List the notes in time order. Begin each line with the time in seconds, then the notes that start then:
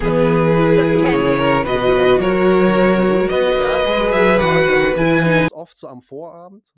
0.00 E3 B3 G#4 B4
0.57 E4
1.10 C#3 C#5
1.38 A#4
1.64 B2 F#4 B4 D#5
2.18 F#3 A#4 C#5
3.29 B3 B4 D#5
3.56 A#3
3.85 G#3 G#4
4.11 F#3 E5
4.38 E3 F#4 F#5
4.66 D#3
4.95 E3 E4 G#5
5.25 D#4